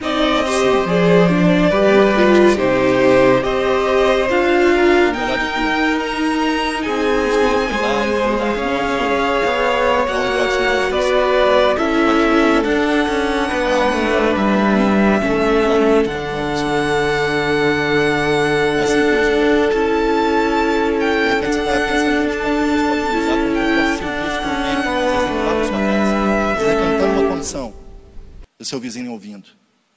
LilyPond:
<<
  \new Staff \with { instrumentName = "violin" } { \time 4/4 \tempo 4 = 70 dis''4 d''2 c''4 | dis''4 f''4 g''4 ais''4 | gis''4.~ gis''16 f''2 fis''16~ | fis''8. d''4 e''4 fis''4~ fis''16~ |
fis''8. e''2 fis''4~ fis''16~ | fis''2. a''4~ | a''8 g''8 fis''4 a''4. g''8 | fis''2 e''2 | }
  \new Staff \with { instrumentName = "violin" } { \time 4/4 d''8 c''4. b'4 g'4 | c''4. ais'2~ ais'8 | gis'4 c''4 cis''2~ | cis''8. b'4 a'2 b'16~ |
b'4.~ b'16 a'2~ a'16~ | a'1~ | a'1~ | a'4 b'2 a'8 g'8 | }
  \new Staff \with { instrumentName = "viola" } { \time 4/4 dis'8 g'8 gis'8 d'8 g'8 f'8 dis'4 | g'4 f'4 dis'2~ | dis'4 gis'2~ gis'8. fis'16~ | fis'4.~ fis'16 e'4 d'4~ d'16~ |
d'4.~ d'16 cis'4 d'4~ d'16~ | d'2. e'4~ | e'4 d'2 e'4 | d'2. cis'4 | }
  \new Staff \with { instrumentName = "cello" } { \time 4/4 c'4 f4 g4 c4 | c'4 d'4 dis'2 | c'4 gis4 cis'4 b8. ais16~ | ais8. b4 cis'4 d'8 cis'8 b16~ |
b16 a8 g4 a4 d4~ d16~ | d2 d'4 cis'4~ | cis'4 d'2 cis'4 | d'8 cis'8 b8 a8 g4 a4 | }
>>